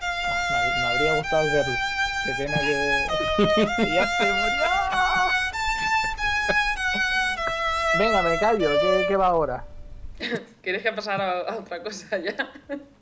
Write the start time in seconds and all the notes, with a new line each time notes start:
0.00 F5
1.23 G5
2.47 G#5
3.08 D#5
3.67 F5
4.91 F#5
5.53 A5
6.18 G#5
6.76 F#5
7.36 E5
8.59 D5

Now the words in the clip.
Ah, me, hab- me habría gustado hacerlo. Qué pena que. que ya se murió. Venga, me callo. ¿Qué, qué va ahora? ¿Quieres que pasara a, a otra cosa ya?